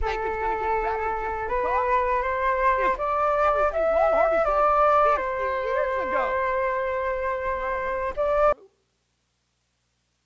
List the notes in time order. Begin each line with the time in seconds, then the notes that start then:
0.01 A4
1.48 B4
2.22 C5
2.97 D5
3.72 E5
4.44 D5
5.17 C5
8.16 D5